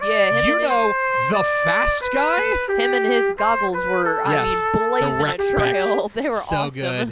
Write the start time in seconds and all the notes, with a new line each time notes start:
0.00 D5
0.69 C5
1.33 D5
2.00 B4
2.68 G4
3.37 C5
3.73 B4
4.04 A4
5.38 G4